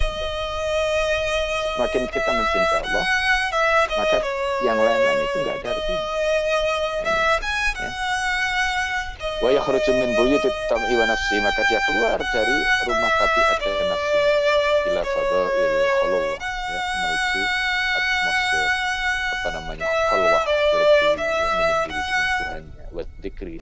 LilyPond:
\new Staff \with { instrumentName = "violin" } { \time 4/4 \tempo 4 = 85 dis''2. e''4 | fis''4 e''8 dis''8 cis''2 | dis''2 e''8 gis''8 fis''4~ | fis''4 dis''2~ dis''16 g''8.~ |
g''4~ g''16 fis''4 e''4 d''8.~ | d''4~ d''16 cis''2 fis''8.~ | fis''1 | e''4 d''4 e''4 fis''4 | }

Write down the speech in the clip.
tinggal. Semakin kita mencintai Allah, maka yang lain-lain itu nggak ada artinya. Nah ini, ya wa yakhruju min buyuti tam'i wa nafsi maka dia keluar dari rumah tapi ada nafsunya. Ila fadail khulwah ya menuju atmosfer apa namanya khalwah birbi ya menyendiri dengan Tuhannya. Wa dzikri